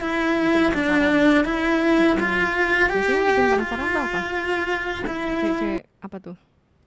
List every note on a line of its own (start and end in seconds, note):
0.00 0.72 E4
0.73 1.44 D4
1.44 2.17 E4
2.19 2.89 F4
2.89 3.59 G4
3.59 5.03 F4
5.06 5.78 E4